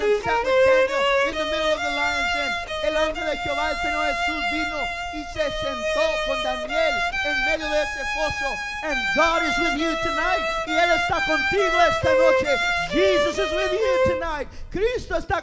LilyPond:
\new Staff \with { instrumentName = "violin" } { \time 4/4 \tempo 4 = 135 gis'8 ais'8 c''4 cis''4 dis''4 | f''2 dis''4 f''4~ | f''1 | dis''2. f''4 |
g''4 gis''2. | g''4 f''4 e''2 | f''4 g''4 e''4 c''4 | f''4 d''4 dis''4 c''4 | }